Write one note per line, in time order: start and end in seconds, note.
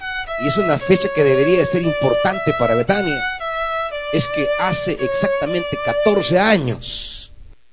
0.00 0.26 F#5
0.27 0.79 E5
0.79 1.83 C#5
1.83 2.32 D5
2.32 2.84 E5
2.87 3.39 F#5
3.39 3.91 E5
3.91 4.95 D5
4.98 5.46 C#5
5.46 6.50 D5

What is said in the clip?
y es una fecha que debería ser importante para Betania, es que hace exactamente 14 años